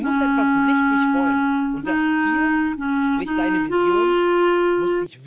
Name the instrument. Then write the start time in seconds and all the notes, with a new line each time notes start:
clarinet
0.00 C#4
1.83 D#4
2.76 C#4
3.24 D#4
3.68 F4